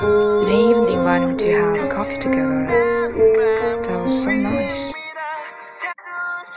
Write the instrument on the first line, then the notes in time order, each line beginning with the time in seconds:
tuba
0.00 G#3
0.47 A#3
0.92 C4
1.37 G#3
1.80 C#4
2.23 C4
2.68 A#3
3.16 A3
3.60 A#3
4.04 C4
4.49 C#4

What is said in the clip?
and he even invited me to have a coffee together. That was so nice.